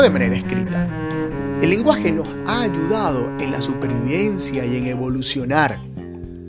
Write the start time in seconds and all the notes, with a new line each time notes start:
0.00 F#2
0.44 F#3
0.68 F3
0.88 D#3
1.31 C#3
1.78 G#2
2.23 C#3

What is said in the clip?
de manera escrita. El lenguaje nos ha ayudado en la supervivencia y en evolucionar.